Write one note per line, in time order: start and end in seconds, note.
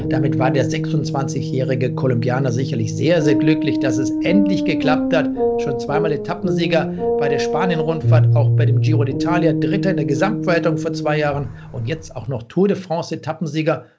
0.00 3.19 D#3
3.19 4.26 D#4
4.28 4.81 D4
4.81 5.35 C4
5.36 5.87 A#3
5.87 6.41 G#3
6.43 6.96 F3
6.97 8.02 A#3
8.02 9.09 A#2
9.11 11.25 D#3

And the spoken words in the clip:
Damit war der 26-jährige Kolumbianer sicherlich sehr, sehr glücklich, dass es endlich geklappt hat. Schon zweimal Etappensieger bei der Spanien-Rundfahrt, auch bei dem Giro d'Italia, Dritter in der Gesamtwertung vor zwei Jahren und jetzt auch noch Tour de France-Etappenssieger.